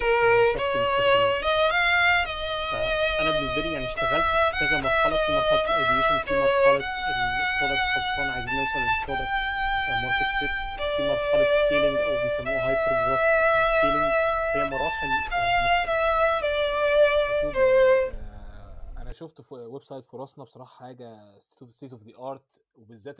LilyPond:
\new Staff \with { instrumentName = "violin" } { \time 4/4 \tempo 4 = 106 ais'4 cis''4. dis''8 f''4 | dis''2. e''4 | fis''8 e''8 dis''4 e''4 cis''4 | fis''2. a''4 |
g''2. d''4~ | d''2 e''2~ | e''2 a''4 f''4 | e''4 d''2 c''4 | }